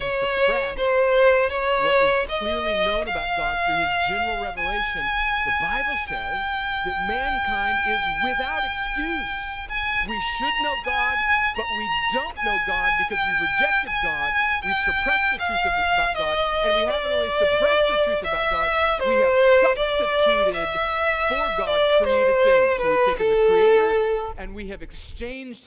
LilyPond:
\new Staff \with { instrumentName = "violin" } { \time 4/4 \tempo 4 = 79 cis''4 c''4 cis''4 dis''4 | f''2 gis''2 | g''1~ | g''8. gis''8 ais''4 gis''4 ais''8.~ |
ais''16 gis''4 g''4 gis''4 g''8.~ | g''16 f''4 dis''4 d''4.~ d''16 | e''4 c''4 d''4 e''4~ | e''8 d''8 c''4 b'8 a'4. | }